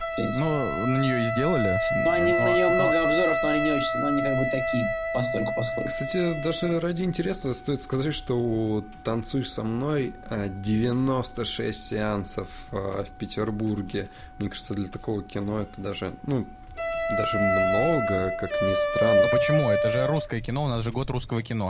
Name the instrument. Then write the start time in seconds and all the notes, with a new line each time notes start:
violin
0.00 E5
6.84 F#5
16.76 E5
18.50 D5